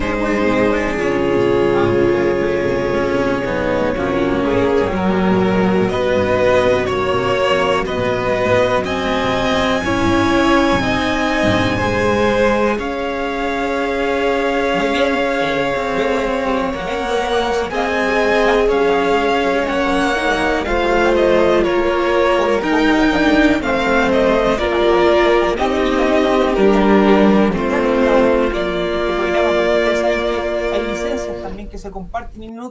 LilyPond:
<<
  \new Staff \with { instrumentName = "violin" } { \time 4/4 \tempo 4 = 61 c''4 cis''2.~ | cis''2 dis''4 cis''4 | dis''4 gis''2.~ | gis''4 f''2.~ |
f''4 fis''4 gis''4 f''4 | fis''4 f''8 dis''8 cis''4 g''4 | f''8 dis''8 d''4 dis''4 ais'4 | c''4 d''2. | }
  \new Staff \with { instrumentName = "violin" } { \time 4/4 gis'1 | fis'8 gis'8 ais'4 b'4 cis''4 | b'4 dis''4 cis''4 dis''4 | c''4 cis''2.~ |
cis''2 dis''4 cis''4~ | cis''4 c''4 ais'2 | c''4 ais'4 g'2 | f'1 | }
  \new Staff \with { instrumentName = "viola" } { \time 4/4 dis'4 f'2~ f'8 dis'8 | cis'4 fis'2.~ | fis'2 e'4 dis'4 | gis'1~ |
gis'4 ais'4 gis'2 | cis'8 dis'8 f'2 dis'8 d'8 | c'4 f'4 dis'4 d'4 | c'4 ais2. | }
  \new Staff \with { instrumentName = "cello" } { \time 4/4 gis4 cis2 cis'8 b8 | ais4 fis4 b4 ais4 | b4 c'4 cis'4 c'4 | gis4 cis'2. |
c'4 ais4 c'4 cis'4 | ais4 a4 ais4 dis'4 | a4 ais4 c'4 g4 | a4 ais2. | }
>>